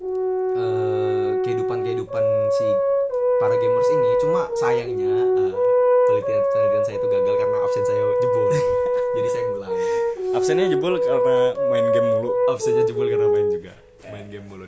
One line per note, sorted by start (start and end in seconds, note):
0.00 2.07 F#4
2.07 3.09 C#5
3.09 4.47 B4
4.48 4.83 A#4
4.83 5.52 F#4
5.52 6.21 B4
6.21 6.90 C#5
6.91 9.66 B4
9.66 10.16 A#4
10.16 10.85 F#4
10.87 11.54 B4
11.54 12.23 C#5
12.23 12.58 B4
12.60 12.92 A4
12.92 13.61 G#4